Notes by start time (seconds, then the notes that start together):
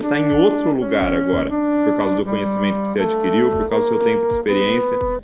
0.00 D4
0.79 C#4
1.49 D4
2.25 G3
2.97 A3
3.69 A#3
4.46 B3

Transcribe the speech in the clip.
está em outro lugar agora, por causa do conhecimento que você adquiriu, por causa do seu tempo de experiência.